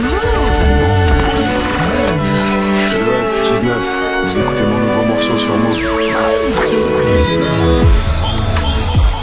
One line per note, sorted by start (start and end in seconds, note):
0.00 1.08 D4
0.00 2.90 D4
0.00 1.46 A4
0.00 2.18 F#5
1.10 1.45 C#4
1.45 1.81 B3
1.45 2.89 B4
1.82 2.18 A3
2.18 2.91 G3
2.18 3.62 E5
2.89 3.62 A3
2.89 4.34 C#4
2.89 3.25 A4
3.29 3.62 G4
3.62 4.34 A#3
3.62 5.06 F#4
3.62 4.34 F#5
4.34 5.79 B3
4.34 5.09 B3
4.34 5.79 D5
5.06 5.78 G#3
5.06 6.50 E4
5.78 6.50 A3
5.78 7.23 A3
5.78 6.52 C#5
6.52 7.23 D#3
6.52 7.27 F#4
6.52 7.96 B4
7.23 7.95 E3
7.23 7.99 G#3
7.23 7.99 E4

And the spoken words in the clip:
Move. Move. C'est le S19. Vous écoutez mon nouveau morceau sur Move.